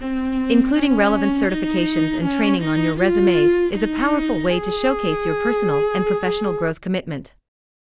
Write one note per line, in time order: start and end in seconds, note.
0.00 0.74 C4
0.74 1.49 C#4
1.49 2.21 D#4
2.21 2.58 C#4
2.60 2.96 D#4
2.96 3.71 F4
3.74 4.48 D#4
4.48 6.72 G#4